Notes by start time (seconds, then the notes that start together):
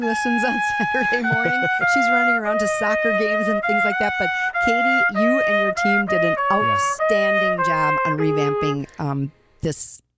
0.00 G#5
1.22 F#5
1.80 F5
2.44 D#5
3.62 F5
3.91 F#5
4.53 F5
5.14 D#5
5.75 F5
6.07 D#5
6.36 C#5
6.98 D#5
7.57 C5
8.18 G#4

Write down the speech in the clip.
listens on Saturday morning. She's running around to soccer games and things like that. But Katie, you and your team did an outstanding job on revamping um, this